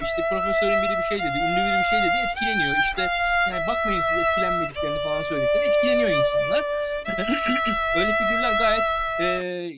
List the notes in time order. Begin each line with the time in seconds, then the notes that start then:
0.00 E5
1.18 F5
2.35 G5
2.96 F5
3.52 E5
4.74 D5
7.04 E5